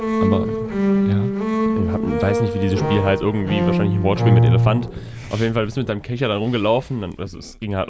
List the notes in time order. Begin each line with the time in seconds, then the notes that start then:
0.00 A3
0.70 G3
1.40 A3
2.08 A#3
2.79 D#3
3.48 F3
4.17 A#2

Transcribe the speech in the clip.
aber, ja. Ich hab, weiß nicht, wie dieses Spiel heißt, irgendwie wahrscheinlich ein Wortspiel mit Elefant. Auf jeden Fall bist du mit deinem Kecher dann rumgelaufen, dann, also es ging halt